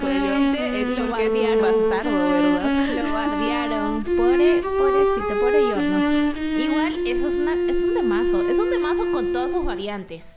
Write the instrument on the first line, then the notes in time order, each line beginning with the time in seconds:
viola
0.00 C#4
0.57 B3
1.15 A3
2.03 D4
2.60 C#4
2.87 D4
4.06 F4
4.62 G4
5.19 G#4
5.75 D4
6.35 D#4
6.94 F4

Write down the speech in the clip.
5. realmente es lo porque es un bardearon. bastardo, ¿verdad? Lo guardiaron. Pobre, pobrecito, pobre Yorno. Igual, eso es una, es un temazo. Es un temazo con todas sus variantes.